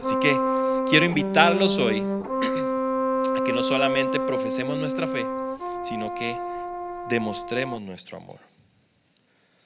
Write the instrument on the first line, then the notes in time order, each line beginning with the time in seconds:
trombone
0.00 C4
1.13 G3
2.25 C4
5.58 F4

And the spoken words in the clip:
Así que quiero invitarlos hoy a que no solamente profesemos nuestra fe, sino que demostremos nuestro amor.